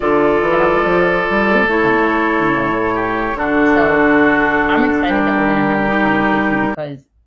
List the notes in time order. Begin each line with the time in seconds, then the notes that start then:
0.00 D3 F4 A4 D5
0.41 E3
0.83 F3
1.29 G3
1.66 A3 E4 C#5
2.54 A2
2.94 G4
3.35 D3 D4 F#4 A4
5.07 G3 G4 A#4
5.87 D#4